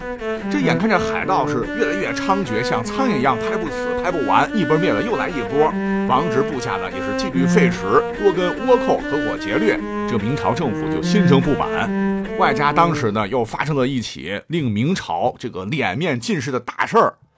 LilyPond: \new Staff \with { instrumentName = "cello" } { \time 4/4 \tempo 4 = 147 b8 a8 g8 e8 a4 d4 | d'4 cis'4 b4 gis4 | a4 b4 cis'4 d'4~ | d'8 c'8 ais8 a8 g4 a4 |
ais4 c'4 f4 ais4 | dis'8 d'8 c'4 d'4 dis'4 | gis4 ais4 dis4 f4 | ais8 a8 g4 a4 d4 | }